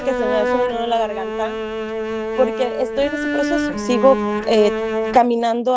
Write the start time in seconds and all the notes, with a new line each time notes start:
0.00 B3
0.70 A3
3.02 D4
3.73 G#3
4.43 A3